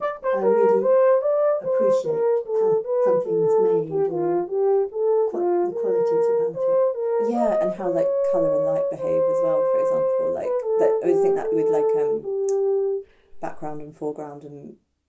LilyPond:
\new Staff \with { instrumentName = "horn" } { \time 4/4 \tempo 4 = 147 d''8 c''8 ais'4 c''4 d''4 | c''4 ais'4 a'4 b'4 | a'4. g'8 f'4 g'4 | a'4 f'4 ais'2 |
c''4 ais'4 dis''4 cis''4~ | cis''2 c''2~ | c''4. b'8 a'4 g'4 | a'2 g'2 | }